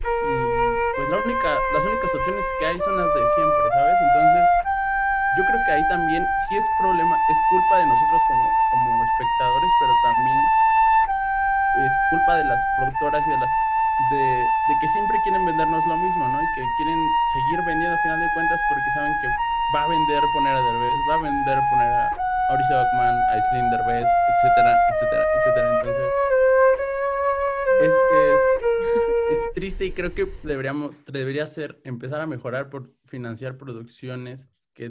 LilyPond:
\new Staff \with { instrumentName = "flute" } { \time 4/4 \tempo 4 = 65 ais'4 c''2 d''4 | f''4 g''2 a''4~ | a''2 ais''4 a''4 | g''2 a''2~ |
a''2 ais''4 gis''4~ | gis''4 ais''2 gis''4 | fis''2 f''4 dis''4 | cis''8 c''8 cis''4 c''4 ais'4 | }